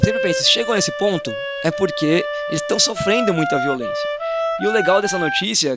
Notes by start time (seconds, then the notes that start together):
0.00 C5
0.42 D5
1.25 C#5
1.69 D5
2.94 E5
3.35 F5
3.79 D5
4.18 E5
4.59 F#5
5.01 G5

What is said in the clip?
sempre penso, se chegam nesse ponto, é porque eles estão sofrendo muita violência. E o legal dessa notícia